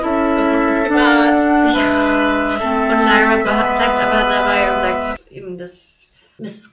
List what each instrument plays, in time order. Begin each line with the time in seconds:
0.00 bassoon C#4, clarinet E4, oboe A4, flute E5
0.87 clarinet D4, bassoon D4, flute F#5
1.73 bassoon G#3, oboe B4, flute E5
2.59 bassoon A3, clarinet C4, oboe A4
3.44 bassoon G#3, clarinet B3, oboe B4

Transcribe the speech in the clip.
Was macht sie privat? Ja. Und Lyra bleibt aber dabei und sagt eben, dass Mrs.